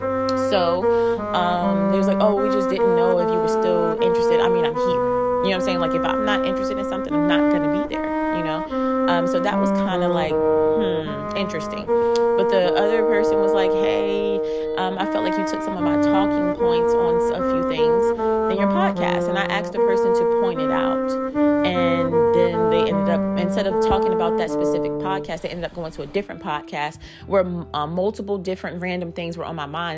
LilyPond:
\new Staff \with { instrumentName = "bassoon" } { \time 4/4 \tempo 4 = 76 c'4 ais8 gis8 g4 c'8 ais8 | a4 ais4 b4 c'4~ | c'4 d'4 dis'4 c'4 | g8 f8 dis4 gis4 ais4 |
dis2. dis'4 | d'4 ais4 c'8 ais8 a8 g8 | f4 ais4 c'4 d'8 c'8 | ais8 a8 g4 a4 d4 | }